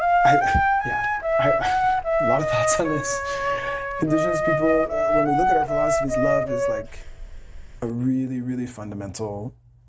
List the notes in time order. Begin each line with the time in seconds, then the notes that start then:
0.00 F5
0.40 G5
0.80 G#5
1.21 E5
1.60 F#5
2.03 E5
2.39 D#5
2.83 C#5
4.06 D#5
4.88 E5
5.25 F#5
5.67 E5
6.07 D#5
6.46 C#5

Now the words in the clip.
I yeah I a lot of thoughts on this. Indigenous people, uh, when we look at our philosophies, love is like a really really fundamental